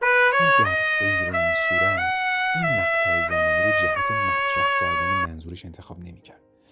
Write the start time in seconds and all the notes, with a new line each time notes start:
0.01 B4
0.32 C#5
0.64 D#5
1.32 E5
1.97 F#5
2.63 E5
3.29 D#5
3.95 C#5